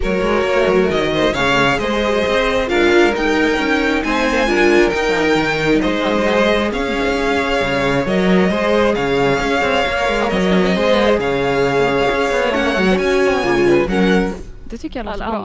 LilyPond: <<
  \new Staff \with { instrumentName = "violin" } { \time 4/4 \tempo 4 = 134 cis''2 dis''4 f''4 | dis''2 f''4 g''4~ | g''4 gis''2 g''4~ | g''4 dis''2 f''4~ |
f''2 dis''2 | f''2. dis''4~ | dis''4 f''2. | fis''4 gis''2 fis''4 | }
  \new Staff \with { instrumentName = "violin" } { \time 4/4 ais'2~ ais'8 c''8 cis''4 | c''2 ais'2~ | ais'4 c''4 ais'2~ | ais'4 c''2 cis''4~ |
cis''2. c''4 | cis''1 | c''4 cis''2.~ | cis''2~ cis''8 b'8 ais'4 | }
  \new Staff \with { instrumentName = "viola" } { \time 4/4 fis'2. gis'4~ | gis'2 f'4 dis'4~ | dis'2 f'4 dis'4~ | dis'2 gis'2~ |
gis'2 ais'4 gis'4~ | gis'2 ais'2 | gis'1 | cis'8 fis'4. f'4 cis'4 | }
  \new Staff \with { instrumentName = "cello" } { \time 4/4 fis8 gis8 ais8 fis8 dis4 cis4 | gis4 c'4 d'4 dis'4 | cis'4 c'4 d'4 dis'4 | dis4 gis2 cis'4~ |
cis'4 cis4 fis4 gis4 | cis4 cis'8 c'8 ais8 gis8 fis4 | gis4 cis2 cis'8 b8 | ais8 fis8 cis'4 cis4 fis4 | }
>>